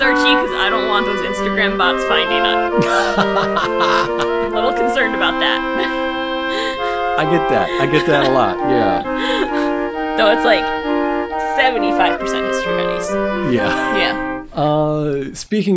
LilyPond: <<
  \new Staff \with { instrumentName = "flute" } { \time 4/4 \tempo 4 = 133 b'4 d''2. | dis''4 f''4 d''4 dis''4 | c''4 d''8 e''8 f''4 g''4~ | g''2. f''4 |
g''4 gis''2 g''4 | gis''2 g''2 | gis''4 g''4 f''4 dis''4 | d''2 c''2 | }
  \new Staff \with { instrumentName = "oboe" } { \time 4/4 fis'4 b'2. | c''2 ais'2 | c''4 ais'4 c''2~ | c''1~ |
c''2. ais'4 | c''4 ais'2.~ | ais'2~ ais'8 b'8 c''4~ | c''4 b'4 g'2 | }
  \new Staff \with { instrumentName = "clarinet" } { \time 4/4 d'4 fis'2 g'4~ | g'4 f'2 g'4 | f'2. e'4~ | e'2. gis'4 |
g'4 f'2. | dis'4 f'4 dis'2 | f'4 dis'4 f'4 g'4 | gis'4 g'8 f'8 dis'2 | }
  \new Staff \with { instrumentName = "bassoon" } { \time 4/4 b4. c'8 b4 g4 | c'8 ais8 a4 ais8 gis8 g4 | a4 ais4 a8 ais8 c'4~ | c'2. f'4 |
e'4 f'4 dis'4 d'4 | c'4 d'4 dis'2 | d'4 dis'4 d'4 c'4 | f4 g4 c2 | }
>>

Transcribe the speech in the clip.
Archie because I don't want those Instagram bots finding it. I'm a little concerned about that. I get that. I get that a lot. Yeah. Though it's like 75% History Honeys. Yeah. Yeah. Uh, speaking